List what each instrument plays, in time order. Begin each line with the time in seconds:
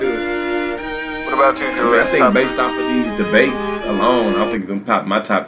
0.00 cello D4, viola F4, violin A#4 F5
0.77 cello D#4, viola D#4, violin G5
1.54 cello C4, violin C5 G#5
2.10 viola F4
2.29 cello D#4, viola G4, violin D#5 A#5
3.03 cello G#3, viola G#4, violin G#5
3.45 viola G4
3.80 cello A#3, viola F4, violin D5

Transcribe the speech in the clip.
do it. What about you, I, Joe? mean, I think based off of these debates alone, I think them pop my top